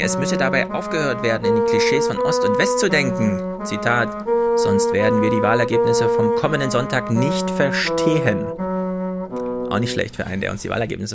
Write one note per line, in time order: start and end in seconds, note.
0.00 0.68 F#3
0.68 1.39 G#3
1.41 2.13 A#3
2.14 2.85 B3
2.88 3.57 F#3
3.57 4.25 G#3
4.25 4.96 A#3
4.97 5.69 B3
5.70 6.42 A#3
6.44 7.14 G#3
7.14 7.83 F#3
7.83 8.54 E3
8.57 9.28 F#3
9.28 9.99 B2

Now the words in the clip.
es müsse dabei aufgehört werden, in den Klischees von Ost und West zu denken. Zitat, sonst werden wir die Wahlergebnisse vom kommenden Sonntag nicht verstehen. Auch nicht schlecht für einen, der uns die Wahlergebnisse